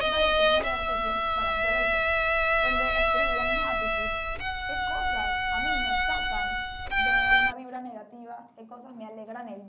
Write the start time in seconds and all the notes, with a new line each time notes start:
0.00 D#5
0.63 E5
4.39 F#5
6.89 G5